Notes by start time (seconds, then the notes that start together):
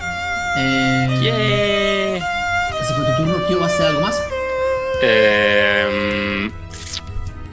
0.00 F5
1.08 D#5
2.20 F5
2.71 D#5
3.25 D5
4.29 C5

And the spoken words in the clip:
Eh, yeah. Ese fue tu turno. ¿Quiero vas a hacer algo más? Eh, mm,